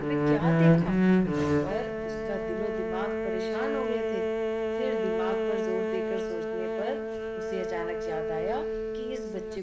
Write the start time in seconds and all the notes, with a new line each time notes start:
0.00 D3
0.41 E3
0.87 F#3
1.26 D3
1.69 A3